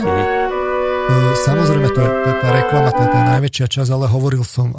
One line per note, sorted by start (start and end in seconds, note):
0.00 0.49 A#3
0.00 1.48 F#4
0.00 0.48 C#5
0.00 0.50 F#5
0.49 1.47 B3
0.49 1.94 B4
0.49 1.95 D5
1.47 1.94 G3
1.47 2.43 G4
1.94 2.42 C4
1.94 2.93 C5
1.94 2.44 E5
2.43 2.69 B3
2.43 2.92 A4
2.43 2.90 F#5
2.69 2.91 A3
2.90 3.39 B3
2.90 3.39 D4
2.90 3.39 B4
2.90 3.39 G5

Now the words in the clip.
E, samozrejme, to je, to je tá reklama, to je tá najväčšia časť, ale hovoril som